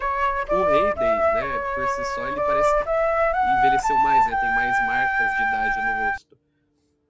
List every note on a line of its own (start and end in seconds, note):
0.00 0.46 C#5
0.47 0.95 D5
0.95 1.41 E5
1.41 2.36 C#5
2.36 2.84 D5
2.85 3.33 E5
3.33 3.81 F#5
3.82 4.30 A5
4.30 6.18 G5